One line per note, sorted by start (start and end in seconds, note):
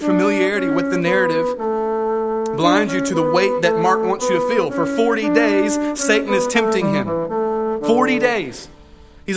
0.00 0.52 D4
0.53 1.03 C#4
1.03 1.55 B3
1.57 2.60 A3
2.60 2.85 D4
2.85 3.11 C#4
3.11 3.61 B3
3.61 4.13 A3
4.18 4.67 B3
4.67 5.19 C#4
5.20 5.97 D4
5.97 6.23 C#4
6.26 6.52 B3
6.53 6.79 A3
6.79 7.04 G3
7.04 7.28 E3
7.28 7.79 A3
7.79 8.31 D3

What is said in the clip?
familiarity with the narrative blind you to the weight that Mark wants you to feel. For 40 days, Satan is tempting him. 40 days. He's